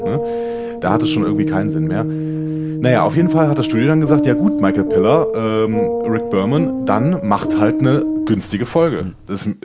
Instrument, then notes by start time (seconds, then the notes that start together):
tuba
0.00 A#3
0.86 D#3
3.18 D#4
4.06 D4
4.87 A3
5.72 A#3
6.55 C4
6.97 C#4
7.44 D#4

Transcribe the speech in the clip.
Ja. Ne? Da hat es schon irgendwie keinen Sinn mehr. Naja, auf jeden Fall hat das Studio dann gesagt, ja gut, Michael Piller, ähm, Rick Berman, dann macht halt eine günstige Folge. Mhm. Das,